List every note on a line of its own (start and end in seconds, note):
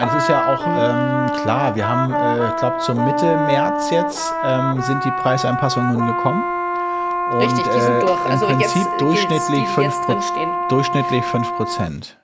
0.02 0.60 E4
0.60 1.78 D4
1.79 2.09 E4
2.10 2.38 D4
2.38 2.96 E4
2.96 4.15 D4
4.16 4.76 E4
4.76 5.95 F#4
5.98 11.88 F4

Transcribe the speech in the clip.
meine, es ist ja auch mhm. ähm, klar, wir haben, äh, ich glaube, zur Mitte März jetzt ähm, sind die Preisanpassungen gekommen. Und, Richtig, die sind äh, durch. Im also Prinzip jetzt, durchschnittlich, die, die 5 durchschnittlich 5 Prozent.